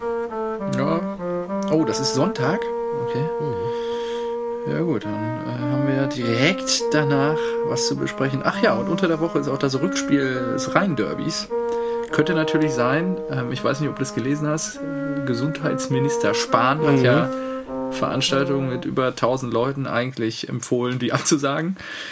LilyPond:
\new Staff \with { instrumentName = "bassoon" } { \time 4/4 \tempo 4 = 102 ais8 a8 g4 f8 g8 a4 | ais1~ | ais8 dis'4 d'4 c'4 ais8~ | ais4. gis4 g4 gis8~ |
gis8 cis'4 c'4 gis4 ais8~ | ais8 dis2~ dis8 gis4~ | gis4 cis'4. c'8 ais4 | c'8 ais8 c'4 c4 f4 | }